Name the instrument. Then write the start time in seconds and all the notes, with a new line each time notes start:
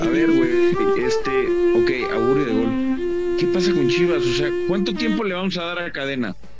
viola
0.02 E4
0.50 F4
0.73 G4
1.01 A4
1.23 G4
1.45 F4
2.00 G4
2.47 C4
2.97 F4
4.95 D#4